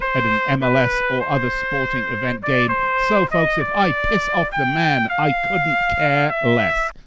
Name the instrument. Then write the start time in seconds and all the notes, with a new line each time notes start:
trumpet
0.00 C5
0.60 B4
1.20 C5
2.42 D5
2.68 C5
3.30 D#5
3.60 D5
4.51 G5
5.09 F5
6.29 E5